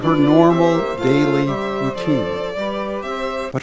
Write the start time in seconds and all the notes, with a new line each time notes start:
0.00 D4 F4 B4 D5
0.47 C4 G4 C5 E5
0.73 A#3
0.97 A3 F4 F5
1.46 G3 G4 E5
1.94 F3 A4 D5
2.56 G3 G4 B4
3.01 C4 E5
3.07 C5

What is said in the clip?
her normal daily routine, but